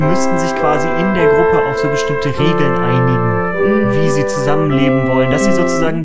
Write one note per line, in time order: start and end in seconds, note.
0.00 0.57 C4
0.00 2.32 E4
0.00 1.17 G4
0.00 2.36 C5
0.57 1.16 B3
1.17 2.35 A3
1.17 1.75 A4
1.75 3.51 C5
2.37 3.52 F3
2.37 3.54 A4
2.37 4.69 D5
3.52 4.70 G3
3.52 5.87 G4
3.52 4.70 B4
4.69 5.87 C4
4.69 5.87 C5
4.69 5.87 E5